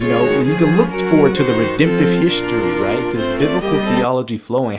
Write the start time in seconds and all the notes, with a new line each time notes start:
0.00 C#3 G#3 F4 C#5
0.23 D#3 F#4
0.43 F3 C#4 G#4
0.90 F#3 F#4 A#4
1.33 D#3 D#4 C5
1.77 F3 C4 F4 A4
2.25 A#2 D4 A#4
3.15 A3 C4 C5
3.39 D5
3.60 G3 A#3 G4 D#5
3.83 C4 A4